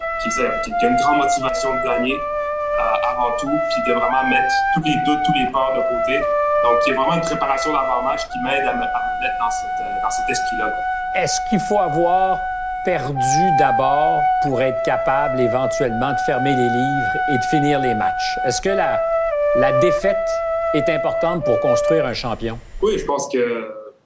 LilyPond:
\new Staff \with { instrumentName = "flute" } { \time 4/4 \tempo 4 = 87 e''4 f''4 e''4 d''4~ | d''4 e''4 g''4 fis''4 | e''4 d''4 e''2 | fis''1~ |
fis''2. g''4 | fis''4 e''2 fis''4~ | fis''2. e''4 | d''4 e''2 d''4 | }